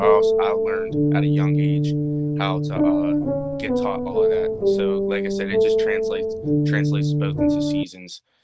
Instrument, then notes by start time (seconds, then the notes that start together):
tuba
0.00 A3
0.90 D3
2.76 D4
3.25 C#4
3.67 B3
4.12 A3
4.60 G3
5.51 A3
6.43 D3
7.37 D4